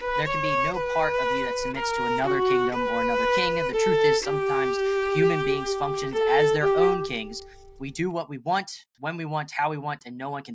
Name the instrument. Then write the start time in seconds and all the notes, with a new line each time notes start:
violin
0.00 B4
0.25 C#5
0.74 B4
1.74 A#4
2.24 F#4
2.72 B4
3.72 A4
4.24 G4
6.12 A4
6.60 G4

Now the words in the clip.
There can be no part of you that submits to another kingdom or another king. The truth is, sometimes human beings functions as their own kings." We do what we want, when we want, how we want, and no one can